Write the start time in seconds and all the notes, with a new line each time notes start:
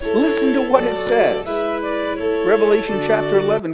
0.00 A3 E4 A4 C#5
0.72 F#3 F#4 D5
1.44 G#3 E4 B4 E5
1.81 D5
2.15 A3 A4 C#5
2.86 D3 F#4 D5